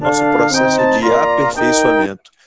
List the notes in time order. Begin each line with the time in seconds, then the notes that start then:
0.00 D4 A4 F5
0.49 C4 D#4 C5 G5
0.78 A5
1.01 A#3 F4 D5 A#5
1.55 D#4 A#4 G5